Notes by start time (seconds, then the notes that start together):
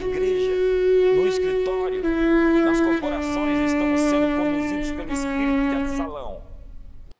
0.00 F#4
2.02 E4
3.01 D4
5.08 C#4